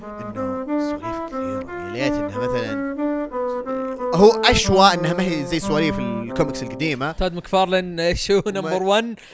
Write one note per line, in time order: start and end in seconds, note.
0.00 0.33 G#3
0.34 0.66 C4
0.66 0.99 D4
1.01 1.30 E4
1.30 1.63 C4
1.67 1.98 F4
1.98 2.31 D4
2.31 2.64 B3
2.64 2.95 C#4
2.95 3.28 D4
3.30 3.63 B3
3.64 3.97 C4
3.97 4.27 B3
4.27 4.60 A3
4.63 4.92 G3
4.92 5.58 F3
5.61 6.25 G3
6.25 6.91 C3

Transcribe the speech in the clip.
إنه سواليف كثيرة. يا ليت إنها مثلا هو أشوى إنها ما هي زي سواليف الكوميكس القديمة. تود مكفارلن شو نمبر 1